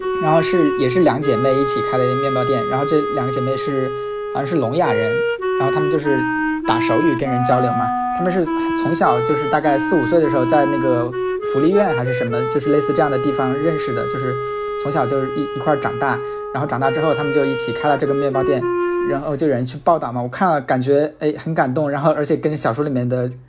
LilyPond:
\new Staff \with { instrumentName = "clarinet" } { \time 4/4 \tempo 4 = 100 fis'2 gis'2~ | gis'1 | ais'4 fis'4 dis'4 e'4 | b2 e'4 a'4 |
dis'4 e'4. fis'8 gis'8 a'16 ais'16 | b'8 a'8 gis'2.~ | gis'1 | ais'2 gis'8 fis'8 f'4 | }